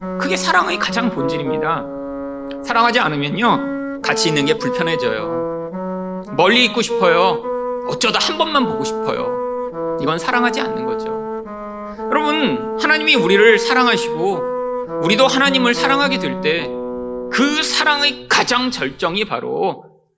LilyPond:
\new Staff \with { instrumentName = "bassoon" } { \time 4/4 \tempo 4 = 105 fis4 gis8 fis8 e8 dis8 cis4~ | cis2 cis'4 a4 | b4 e4 fis4 gis4 | ais4 b4 gis4 a4 |
b4 e4 a2 | gis4 a2 ais4~ | ais4 b4 e4 fis8 e8 | fis4 b,2. | }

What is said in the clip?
그게 사랑의 가장 본질입니다. 사랑하지 않으면요, 같이 있는 게 불편해져요. 멀리 있고 싶어요. 어쩌다 한 번만 보고 싶어요. 이건 사랑하지 않는 거죠. 여러분, 하나님이 우리를 사랑하시고, 우리도 하나님을 사랑하게 될 때, 그 사랑의 가장 절정이 바로